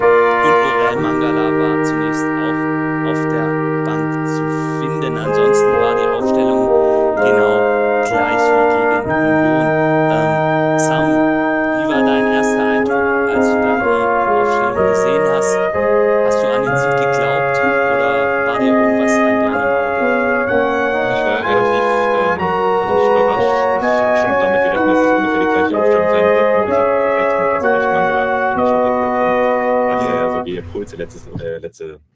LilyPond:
<<
  \new Staff \with { instrumentName = "trumpet" } { \time 4/4 \tempo 4 = 63 d''4 dis''2.~ | dis''2.~ dis''8 f''8~ | f''4. g''2~ g''8~ | g''8 gis''4 f''2 dis''8~ |
dis''4. f''2 dis''8~ | dis''8 f''4 fis''4 gis''4 ais''8~ | ais''4 gis''4 fis''4 dis''4 | e''4 fis''4 dis''2 | }
  \new Staff \with { instrumentName = "horn" } { \time 4/4 ais'1~ | ais'4. c''4 g'4 c''8~ | c''8 ais'2.~ ais'8~ | ais'8 gis'2 cis''4.~ |
cis''8 c''4 cis''2 dis''8~ | dis''8 cis''2 b'4 ais'8 | b'8 cis''8 dis''8 cis''8 b'8 ais'8 c''4 | cis''2 b'2 | }
  \new Staff \with { instrumentName = "trombone" } { \time 4/4 f'4 g'2.~ | g'4. gis'4 dis'4.~ | dis'8 d'4 dis'2~ dis'8~ | dis'4. cis'8 dis'8 f'4 ais'8~ |
ais'8 gis'2.~ gis'8~ | gis'4. cis'8 dis'8 f'4 fis'8~ | fis'2. gis'4~ | gis'4 fis'2. | }
  \new Staff \with { instrumentName = "tuba" } { \time 4/4 ais4 dis2.~ | dis4. gis8 ais8 c'8 ais8 gis8~ | gis8 ais4 dis2 dis'8~ | dis'8 c'4 cis'8 c'8 ais8 gis8 fis8~ |
fis8 gis4 cis4 cis'4 c'8~ | c'8 cis'8 b8 ais4 gis4 fis8 | gis8 ais8 b8 cis'8 dis'4 gis4 | cis'4 ais4 b2 | }
>>